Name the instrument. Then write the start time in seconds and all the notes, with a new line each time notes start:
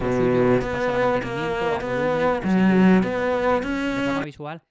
cello
0.00 B2
0.61 B3
1.22 A#3
1.80 B3
2.44 F#3
3.03 B3
3.62 C#4